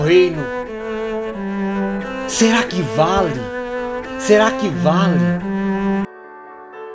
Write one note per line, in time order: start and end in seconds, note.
0.00 0.34 C4
0.36 0.66 B3
0.66 1.34 A3
1.34 2.01 G3
2.02 2.34 C4
2.34 2.68 B3
2.70 3.36 A3
3.36 4.03 B3
4.04 4.72 C4
4.73 5.40 F3
5.41 6.05 G3